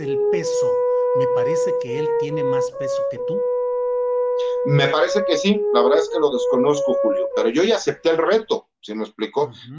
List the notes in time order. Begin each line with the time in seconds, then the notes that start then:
0.00 G#4
0.40 B4
1.87 A#4
2.28 B4
2.72 C#5
3.15 B4
5.03 C#5
5.45 G#4
6.07 A#4
6.30 B4
6.70 C#5
7.30 B4